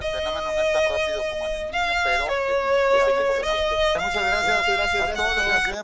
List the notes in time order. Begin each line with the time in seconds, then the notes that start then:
0.01 D#5
1.72 F5
2.28 C#5
3.43 D#5
3.98 F5
5.15 F#5